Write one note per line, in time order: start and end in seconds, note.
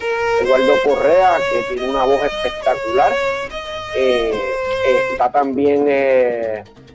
0.00 0.43 A#4
0.43 0.87 C5
0.89 1.76 C#5
1.76 2.62 D#5
2.62 3.49 C#5
3.50 4.31 D#5
4.31 5.18 C5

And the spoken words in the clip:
Eduardo Correa, que tiene una voz espectacular. Eh, está también eh,